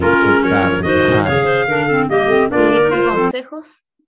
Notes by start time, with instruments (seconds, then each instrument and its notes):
0.00 tuba A#3, clarinet C#4 F4, trumpet A#4
0.22 tuba G#3
0.42 tuba F#3, clarinet A#4, trumpet C#5
0.61 tuba F3
0.81 tuba D#3, clarinet F#4 C5, trumpet D#5
1.24 tuba C#3, clarinet G#4 C#5, trumpet F5
1.44 clarinet C5
1.67 tuba D3, clarinet D4 A#4
1.86 clarinet C4 A4
2.08 tuba G3, clarinet A#3 G4, trumpet D#5
2.26 tuba A3, clarinet C4
2.49 tuba A#3, clarinet D4 F4, trumpet D5
2.72 clarinet A#4
2.81 clarinet D#4
2.90 clarinet F4, tuba F4, trumpet C5
3.11 tuba F3, clarinet C4 A4